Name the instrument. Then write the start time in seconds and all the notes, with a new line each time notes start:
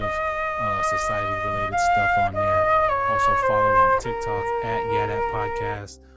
flute
0.00 D#5
1.72 F5
2.33 D#5
2.88 C#5
3.42 C5
4.03 A#4